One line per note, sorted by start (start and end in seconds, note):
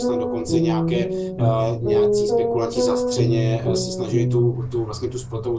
0.00 0.45 B3
0.48 0.93 E3
0.93 1.38 F#3
1.38 1.83 B2
1.84 2.28 G#3
2.28 2.74 A#3
2.75 3.18 B3
3.18 3.63 B2
3.66 4.11 F#3
4.11 4.57 B2